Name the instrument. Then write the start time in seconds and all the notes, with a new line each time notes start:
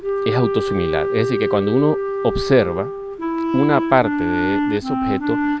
clarinet
0.00 G4
3.18 E4
3.99 D4
4.81 C4
5.19 D4